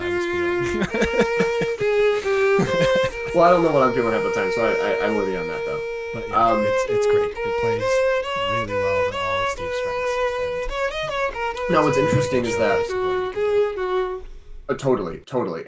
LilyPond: \new Staff \with { instrumentName = "violin" } { \time 4/4 \tempo 4 = 135 f'2 ais'2 | gis'4 g'4 c''4 ais'4~ | ais'1~ | ais'2~ ais'8 c''4 gis'8~ |
gis'8 ais'4 c''4 cis''4 b'8~ | b'8 cis''4 b'2~ b'8 | cis''8 dis''8 cis''8 ais'8 b'2 | ais'4 fis'4 gis'4 fis'4 | }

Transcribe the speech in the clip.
I was feeling. Well, I don't know what I'm feeling half the time, so I, I, I'm with you on that though. but yeah, Um, it's it's great. It plays really well to all of Steve's strengths, and No, what's really interesting good is that of what he can do. Uh, totally, totally,